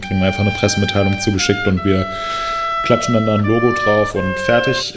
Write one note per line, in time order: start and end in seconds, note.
0.02 1.37 G5
1.37 1.72 F5
1.76 3.43 E5
3.43 4.12 D5
4.15 4.83 C5